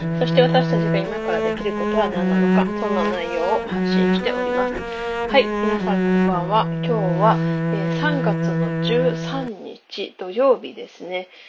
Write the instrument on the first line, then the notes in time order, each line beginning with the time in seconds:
cello
0.00 E3
1.04 A3
1.58 G#3
2.15 F#3
2.66 G#3
3.14 A#3
3.70 F#3
4.20 B3
4.78 A#3
5.29 G#3
5.80 F#3
6.32 E3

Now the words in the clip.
そして私たちが今からできることは何なのか、そんな内容を発信しております。はい、皆さんこんばんは。今日は、え、3月の13日土曜日ですね。